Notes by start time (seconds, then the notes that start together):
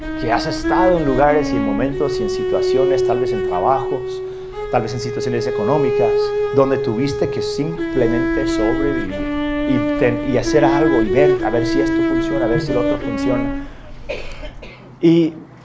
0.00 D#4
0.63 E4
0.95 D#4
1.26 C#4
1.91 F#4
4.52 G#4
7.78 E4
9.09 D4
10.44 E4
11.05 F#4
11.38 E4
12.67 D4
13.01 C#4